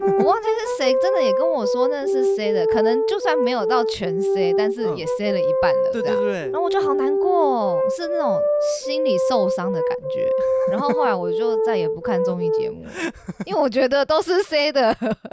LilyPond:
\new Staff \with { instrumentName = "horn" } { \time 4/4 \tempo 4 = 150 g'4 a'8 b'8 c''2 | b'4 g'4 a'2 | b'4 a'4 g'2 | a'8 b'8 c''2 b'4 |
g'2. c''4 | d''2 c''2 | b'4 c''2 b'4 | a'2 b'4 a'4 | }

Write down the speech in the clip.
我忘记是谁真的也跟我说那是 C 的，可能就算没有到全 C，但是嗯也 C 了一半了，对对对然，后我就好难过、哦，我是那种心理受伤的感觉。然后后来我就再也不看综艺节目，因为我觉得都是 C 的，